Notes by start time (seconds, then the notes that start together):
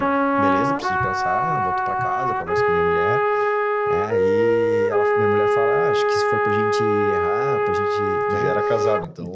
0.00 C#4
0.82 F#4
2.47 G#4
4.09 A#4
4.91 G#4